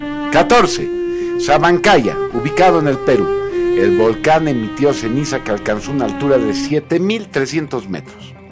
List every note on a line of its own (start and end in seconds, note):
0.00 0.56 D4
0.58 2.02 F4
2.02 2.31 G4
2.33 2.91 G#4
2.93 3.50 G4
3.50 4.07 F4
4.07 5.82 D#4
5.83 6.70 C#4